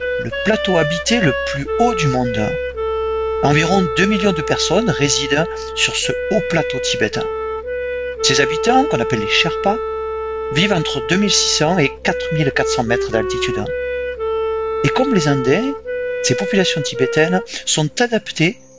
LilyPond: \new Staff \with { instrumentName = "clarinet" } { \time 4/4 \tempo 4 = 110 b'8 cis''8 d''4 cis''4 a'4 | b'4 a'2.~ | a'2. b'4~ | b'4 a'4 b'4 a'4~ |
a'1~ | a'2 b'4 a'8 g'8 | fis'4 b'4 a'2~ | a'4 b'2 ais'4 | }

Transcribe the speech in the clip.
le plateau habité le plus haut du monde. Environ 2 millions de personnes résident sur ce haut plateau tibétain. Ces habitants, qu'on appelle les Sherpas, vivent entre 2600 et 4400 mètres d'altitude. Et comme les Indiens, ces populations tibétaines sont adaptées